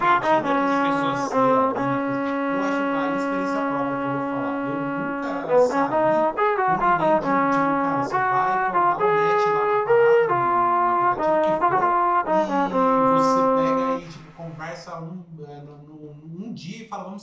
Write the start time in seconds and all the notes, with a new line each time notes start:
0.00 F4
0.22 D#4
0.43 C#4
1.31 C4
1.76 C#4
5.47 B3
5.71 C#4
5.90 D#4
6.37 G#4
6.57 F#4
6.80 F4
7.00 D#4
7.22 C#4
8.11 F#4
8.73 F4
8.99 G#4
9.86 A#4
10.29 F4
11.18 D#4
11.60 F4
11.71 F#4
11.81 F4
12.26 D#4
12.48 C#4
12.70 C4